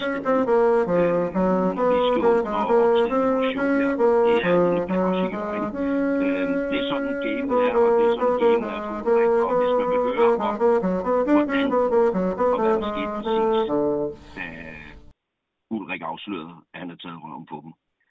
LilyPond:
\new Staff \with { instrumentName = "bassoon" } { \time 4/4 \tempo 4 = 136 cis'8 c'8 ais4 f4 fis4 | b4 ais8 gis8 ais4 c'4 | cis'4 ais4 f4 fis4 | gis4 cis'2.~ |
cis'4 b8 ais4 b8 ais8 gis8~ | gis8 ais4 b4. ais8 gis8 | ais8 fis8 b8 d'8 cis'8 b8 ais8 fis8 | b8 a8 gis4 a4 d4 | }